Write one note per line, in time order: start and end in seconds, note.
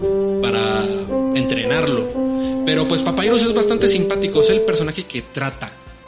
0.00 1.07 G3
1.09 1.62 C4
1.62 2.14 B3
2.14 3.22 C4
3.25 3.48 A#3
3.48 3.75 G#3
3.79 4.33 G3
4.33 4.87 A3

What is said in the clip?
para entrenarlo. Pero pues Papyrus es bastante simpático, es el personaje que trata,